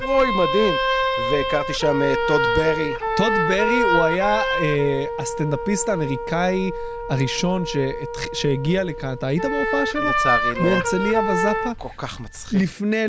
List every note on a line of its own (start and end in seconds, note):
0.00 1.78 C5
1.80 2.98 A#4
3.00 3.57 A4
3.57 4.16 A#4
4.19 4.77 C5
4.77 9.36 A#4
9.36 9.94 A4
9.94 10.53 D5
10.54 10.83 C5
10.83 11.13 A#4
11.13 11.72 A4